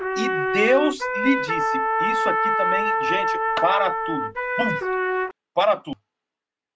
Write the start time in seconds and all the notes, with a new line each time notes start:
0.00 F#4
1.00 B4
1.47 A4
4.35 B4
4.81 F#4